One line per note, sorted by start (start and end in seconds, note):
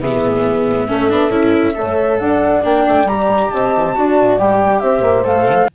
0.00 0.88 E3
0.00 0.87 B3
0.00 0.88 G#4
0.00 2.19 E5
0.87 1.10 A3
0.87 1.09 C#4
0.87 1.76 A4
1.09 1.28 B3
1.09 1.30 D4
1.28 1.72 C#4
1.28 1.74 E4
1.75 2.20 A3
1.75 2.61 A4
1.75 2.20 C#5
2.19 2.63 D4
2.19 3.52 D5
2.19 2.62 F#5
2.61 2.86 A#3
2.61 3.05 D4
2.61 3.07 G5
2.88 3.04 A3
3.04 3.48 G3
3.04 3.95 G4
3.04 3.50 A#5
3.50 3.97 C4
3.50 3.96 D#5
3.50 4.37 A5
3.95 4.38 D4
3.95 4.38 F#4
3.95 4.81 D5
4.38 4.82 G3
4.38 5.24 G4
4.38 4.79 G5
4.79 5.02 C4
4.79 5.68 C5
4.79 5.23 E5
5.02 5.23 A#3
5.24 5.68 A3
5.24 5.68 A4
5.24 5.68 F5